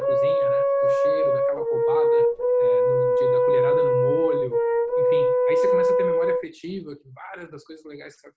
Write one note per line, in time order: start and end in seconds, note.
0.00 1.56 C#5
1.57 2.34 A#4
2.39 4.51 B4
4.51 4.88 A#4
4.88 6.44 B4